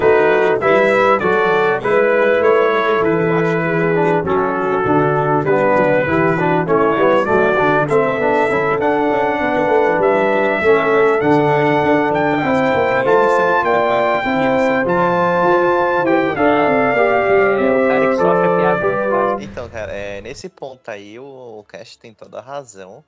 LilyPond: <<
  \new Staff \with { instrumentName = "trumpet" } { \time 4/4 \tempo 4 = 99 b'4 e''4 d''4 b'4 | cis''4 b'2 a'4~ | a'4 b'2 cis''4 | d''4 e''4. fis''4.~ |
fis''8 e''2 fis''4. | g''4. a''4 g''4.~ | g''8 a''2 g''8 f''4~ | f''4 e''4 d''2 | }
  \new Staff \with { instrumentName = "horn" } { \time 4/4 fis'4 b'4 a'4 b'4~ | b'8 a'4. gis'4 fis'4~ | fis'4 d'4 g'8 fis'8 e'4 | fis'4 a'2~ a'8 b'8~ |
b'4. a'2~ a'8~ | a'8 c''2 d''4 c''8~ | c''2. d''4~ | d''4 c''2 b'4 | }
  \new Staff \with { instrumentName = "trombone" } { \time 4/4 dis'4 e'4 fis'4 e'4~ | e'2~ e'8 d'8 cis'4 | d'4 b4 e'8 d'8 cis'8 b8 | a8 d'8 c'8 d'8 e'8 d'4.~ |
d'4. cis'4 d'4.~ | d'8 e'4 f'2 e'8~ | e'8 f'2 g'8 a'4 | g'2 a'4 g'8 f'8 | }
  \new Staff \with { instrumentName = "tuba" } { \time 4/4 a4 g4 fis4 gis4 | a4 e2 fis4 | d4 g8 fis8 e4 a8 g8 | fis8 d8 a8 b8 cis'8 d'8 cis'8 b8 |
a8 g4 a4 d4 d'8~ | d'8 c'8 ais8 a4 ais4 c'8~ | c'8 f4 f'4 e'8 d'8 c'8 | ais8 g8 c'4 f4 g4 | }
>>